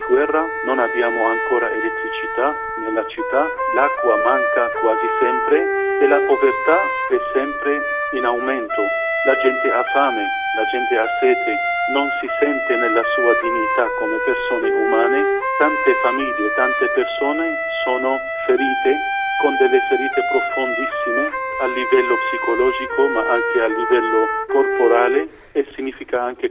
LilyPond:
\new Staff \with { instrumentName = "trumpet" } { \time 4/4 \tempo 4 = 76 a'1 | b'8 c''8 d''4 a'4 g'4 | c''4 d''2 e''4~ | e''8 g''4. f''4. e''8~ |
e''8 d''8 c''8 b'4 g'4 c''8~ | c''8 d''4 e''2 g''8~ | g''4. f''8 e''8 d''8 c''4~ | c''4 ais'4 a'4 g'4 | }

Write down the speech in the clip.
guerra non abbiamo ancora elettricità nella città, l'acqua manca quasi sempre e la povertà è sempre in aumento. La gente ha fame, la gente ha sete, non si sente nella sua dignità come persone umane. Tante famiglie, tante persone sono ferite con delle ferite profondissime a livello psicologico ma anche a livello corporale e significa anche